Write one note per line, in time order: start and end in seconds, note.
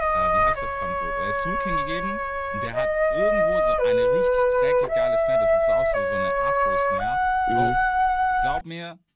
0.00 0.54 D#5
0.55 2.69 C#5
2.73 3.78 D#5
3.78 4.86 B4
4.87 5.93 E5
5.93 6.98 C#5
6.98 8.59 F#5